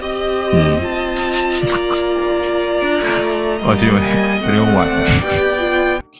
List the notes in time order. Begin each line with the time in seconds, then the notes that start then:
0.00 C4 G4 D#5
0.79 F4 A5
1.61 A#3 D5 A#5
2.81 D4
3.01 A3
3.57 G3 A#3 D#5
4.00 G#5
4.40 A3 C4 F#5
4.80 D5
5.21 B3 G4 G5
5.59 F4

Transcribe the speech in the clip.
嗯，抱歉，有点有点晚了。